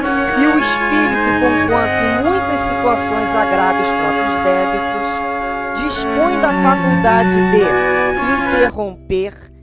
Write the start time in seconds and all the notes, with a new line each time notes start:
0.00 C#4 C#5 F#5
0.06 A#3
0.31 D#4
0.57 G#3 F4 G#5
1.13 D#4 C5
1.42 C#5
1.68 C4 G#4 D#5 F#5
2.23 C#4 C#5 F5
5.94 A3 C#4 F#5
6.23 G#3
6.48 F#3 A5
6.78 F3
7.03 F#3 F#4
7.60 B3 D5 G#5
8.15 C#4 F4 C#5
8.44 B4